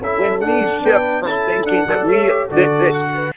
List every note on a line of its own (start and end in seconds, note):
0.00 0.42 C#4
0.00 0.40 E4
0.00 0.82 A4
0.00 0.40 E5
0.40 1.23 D4
0.40 0.83 D4
0.40 0.82 F#5
0.82 1.24 B3
0.82 1.24 B4
0.82 1.25 G5
1.24 1.64 C#4
1.24 1.67 E4
1.24 1.87 A4
1.24 1.65 A5
1.64 1.85 D4
1.64 1.88 D4
1.64 2.07 F#5
1.87 2.06 F#3
1.87 2.28 A4
1.87 2.07 D5
2.06 2.47 A3
2.06 2.47 C#5
2.06 2.49 E5
2.28 2.49 G4
2.47 3.32 D3
2.47 3.32 F#4
2.47 3.09 A4
2.47 2.92 D5
2.92 3.32 F#5
3.14 3.32 B4